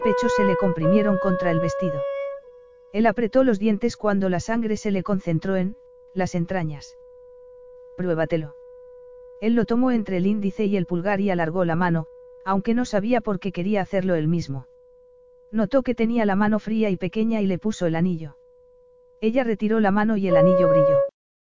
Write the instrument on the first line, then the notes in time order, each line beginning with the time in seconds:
horn
0.00 B4
0.81 C#5
2.42 B4
20.28 C#5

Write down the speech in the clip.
pechos se le comprimieron contra el vestido. Él apretó los dientes cuando la sangre se le concentró en, las entrañas. Pruébatelo. Él lo tomó entre el índice y el pulgar y alargó la mano, aunque no sabía por qué quería hacerlo él mismo. Notó que tenía la mano fría y pequeña y le puso el anillo. Ella retiró la mano y el anillo brilló.